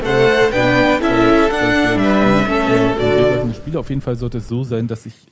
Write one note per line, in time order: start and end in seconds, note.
0.00 0.49 A3
0.00 0.52 A4
0.00 0.51 C5
0.00 0.51 F#5
0.51 1.01 B3
0.51 0.99 D4
0.51 0.99 B4
0.51 1.00 G5
0.99 1.50 C#4
0.99 1.49 E4
0.99 1.97 A4
0.99 1.50 E5
1.50 2.46 D4
1.50 1.96 D4
1.50 1.98 F#5
1.96 2.45 G3
1.96 2.47 B4
1.96 2.96 E5
2.46 2.96 A3
2.46 2.95 C#4
2.46 3.45 A4
2.96 3.49 D3
2.96 3.45 F#4
2.96 3.47 D5